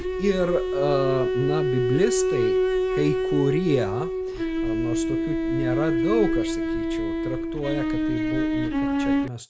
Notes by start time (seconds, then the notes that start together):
0.00 F#4
4.37 E4
7.62 D#4
8.71 C#4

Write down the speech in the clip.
Ir, e, na, biblistai kai kurie, nors tokių nėra daug, aš sakyčiau, traktuoja, kad, tai bu, nu, kad čia mes